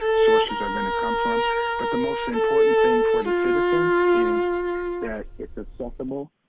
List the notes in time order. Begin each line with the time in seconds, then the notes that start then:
0.00 A4
0.47 A#4
2.32 A4
3.24 F4